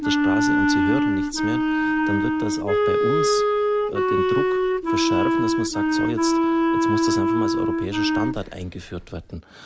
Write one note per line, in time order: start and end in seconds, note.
0.00 1.31 D4
1.33 2.64 D#4
2.64 3.92 G#4
3.92 4.79 F#4
4.82 5.70 E4
5.70 6.13 D#4
6.13 7.88 E4
7.89 8.32 D#4